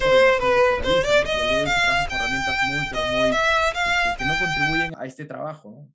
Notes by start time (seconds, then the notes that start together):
0.00 C5
0.39 B4
0.83 C5
1.04 D5
1.25 D#5
1.65 F5
2.09 G5
2.93 D#5
3.32 E5
3.74 F5
4.18 G5